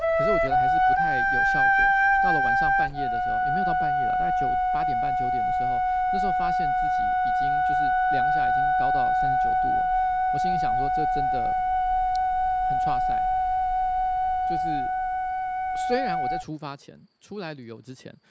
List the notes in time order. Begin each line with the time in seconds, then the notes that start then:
0.00 E5
0.49 F#5
0.95 G5
2.91 F#5